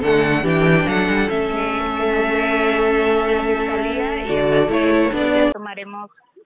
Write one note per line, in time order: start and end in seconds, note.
0.00 0.43 D3
0.00 0.44 A3
0.00 0.42 A4
0.00 0.46 F#5
0.42 0.86 E3
0.42 1.28 D4
0.42 0.85 G4
0.42 0.88 G5
0.86 1.07 F#3
0.86 5.33 A4
0.86 1.29 F#5
1.08 1.29 G3
1.28 4.27 A3
1.28 4.25 C#4
1.28 4.27 E5
4.25 4.68 D3
4.25 4.67 F#4
4.25 4.70 D5
4.68 5.11 A3
4.68 5.11 E4
4.68 5.14 C#5
5.11 5.52 B3
5.11 5.52 D4
5.11 5.52 D5
5.33 5.52 G#4